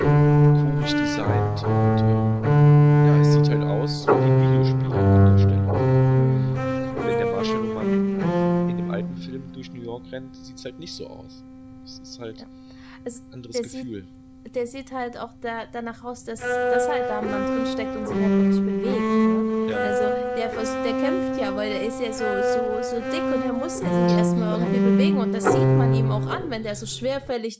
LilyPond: \new Staff \with { instrumentName = "double bass" } { \time 4/4 \tempo 4 = 73 d4 d'8 gis,8 a,4 d4~ | d4 c4 g,4 c4 | c'8 ais8 a8 g8 f4 c'4~ | c'1~ |
c'1 | b4 c'4 g4 a4 | b4 c'2 b4 | c'4 f4 g4 c4 | }